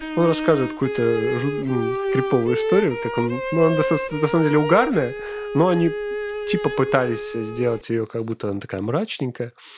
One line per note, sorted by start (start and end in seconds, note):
0.00 0.80 D#4
0.82 1.64 G#4
1.67 2.46 G4
2.46 2.87 A4
2.90 3.29 A#4
3.29 4.09 C5
4.09 4.91 A#4
4.91 7.79 G#4